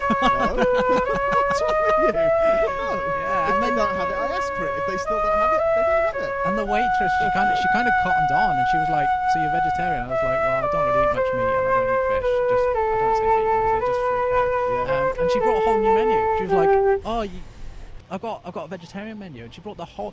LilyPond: \new Staff \with { instrumentName = "flute" } { \time 4/4 \tempo 4 = 113 cis''4 b'4 cis''4 dis''4 | e''4 cis''2.~ | cis''4. dis''4 e''4 cis''8~ | cis''8 fis''2.~ fis''8~ |
fis''2. e''4 | d''4 c''2 b'4 | a'2 b'2 | c''8 b'8 a'2 g'4 | }